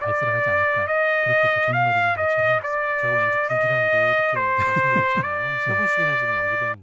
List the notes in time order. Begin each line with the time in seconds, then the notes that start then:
0.00 D5
0.87 D#5
1.72 F5
2.17 D#5
2.62 D5
3.49 D#5
4.35 C5
5.22 D5